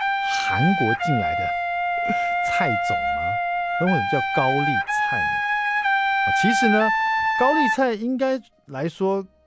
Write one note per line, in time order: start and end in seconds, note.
0.00 0.97 G5
0.99 3.87 F5
3.87 4.83 G5
4.87 5.83 G#5
5.83 6.79 G5
6.79 7.76 A5